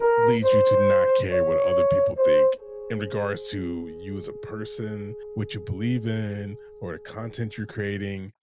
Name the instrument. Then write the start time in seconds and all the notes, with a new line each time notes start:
horn
0.00 A#4
0.42 C5
1.29 C#5
2.16 C5
2.58 G#4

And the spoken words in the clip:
lead you to not care what other people think in regards to you as a person, what you believe in, or the content you're creating.